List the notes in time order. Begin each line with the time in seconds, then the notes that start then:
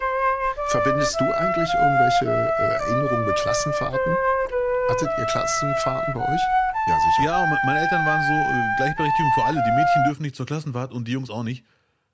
0.00 C5
0.56 D5
1.12 E5
1.67 F5
2.24 E5
2.79 D5
3.92 C5
4.50 B4
5.03 E5
6.16 F#5
6.73 A5
7.30 G5
8.96 A5
9.55 F5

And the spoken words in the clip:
Verbindest du eigentlich irgendwelche äh, Erinnerungen mit Klassenfahrten? Hattet ihr Klassenfahrten bei euch? Ja, sicher. Ja, und meine Eltern waren so, äh, Gleichberechtigung für alle. Die Mädchen dürfen nicht zur Klassenfahrt und die Jungs auch nicht.